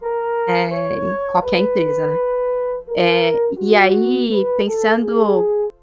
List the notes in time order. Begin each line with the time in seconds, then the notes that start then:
0.01 A#4
0.70 C#5
1.42 B4
2.87 A#4
3.55 F#4
4.31 B4
4.66 A4
5.00 G#4